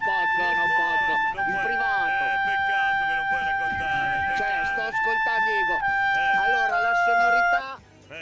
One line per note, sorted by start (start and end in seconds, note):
0.00 1.34 A5
1.36 4.92 G5
4.92 5.81 A5
5.81 6.70 G5
6.70 7.60 F5